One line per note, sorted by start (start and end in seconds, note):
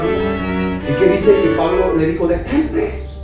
0.00 0.18 A3
0.00 0.80 C#4
0.00 0.40 A4
0.00 0.81 E5
0.18 0.38 G3
0.40 0.80 F#3
0.40 0.80 A#4
0.80 1.23 B3
0.80 1.20 D4
0.80 1.20 B4
0.80 1.21 D5
1.20 1.42 C#4
1.20 2.01 E4
1.20 2.00 A4
1.20 1.61 C#5
1.42 1.61 D4
1.61 2.01 E4
1.61 2.01 B4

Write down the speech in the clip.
vida. ¿Y qué dice? Que Pablo le dijo, detente,